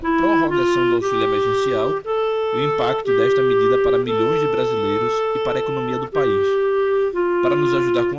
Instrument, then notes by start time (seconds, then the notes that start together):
clarinet
0.02 E4
0.49 F4
1.00 G4
2.04 A4
3.05 G4
4.05 A4
6.12 G4
7.12 F4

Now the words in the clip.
prorrogação do auxílio emergencial e o impacto desta medida para milhões de brasileiros e para a economia do país. Para nos ajudar com